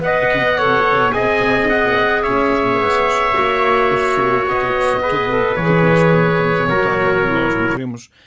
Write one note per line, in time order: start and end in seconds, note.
0.00 1.11 B3
0.00 0.56 B4
0.00 0.57 D#5
0.00 1.12 F#5
0.57 1.10 A4
0.57 1.12 C#5
1.10 2.23 C4
1.10 3.33 G#4
1.10 2.22 D#5
1.10 1.67 G#5
1.69 2.22 F#5
2.22 2.79 C#4
2.22 5.00 C#5
2.22 4.44 E5
2.79 3.34 B3
3.33 4.47 A#3
3.33 5.00 F#4
4.47 5.56 B3
4.47 5.55 D#5
5.02 5.29 G#4
5.02 6.68 B4
5.29 5.57 A4
5.55 6.68 E3
5.55 7.77 C#5
5.61 6.70 G#4
6.69 7.77 F#3
6.69 7.25 F#4
6.69 7.77 A#4
7.25 7.77 E4